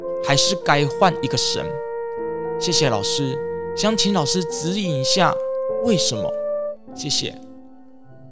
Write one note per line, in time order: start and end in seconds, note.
0.00 0.61 C5
0.61 4.80 A#4
4.83 6.12 C5
6.12 6.77 D5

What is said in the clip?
还是该换一个神？谢谢老师，想请老师指引一下为什么？谢谢。